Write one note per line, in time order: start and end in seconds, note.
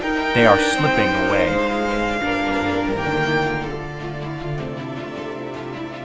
0.00 2.20 D#4
0.00 0.38 D#4
0.00 0.73 A#4
0.00 1.45 G5
0.40 0.75 D4
0.73 1.11 C4
0.73 2.20 C5
1.11 1.48 A#3
1.45 2.21 G#3
1.45 2.92 F5
2.21 2.95 A#3
2.21 2.94 D4
2.21 3.70 A#4
2.95 3.68 D#3
2.95 3.70 A#3
2.95 3.69 G5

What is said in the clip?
They are slipping away.